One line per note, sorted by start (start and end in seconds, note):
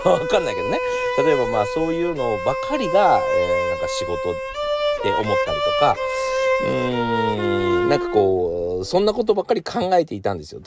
0.00 2.14 B4
2.16 4.54 C5
4.54 4.99 D5
4.99 5.23 A#4
5.24 5.46 C5
5.46 5.93 D5
5.95 6.90 C5
6.91 7.37 A#4
7.37 8.32 F4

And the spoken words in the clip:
わかんないけどね。例えばまあそういうのばかりが、えー、なんか仕事ってって思ったりとかうーんなんかこうそんなことばっかり考えていたんですよ。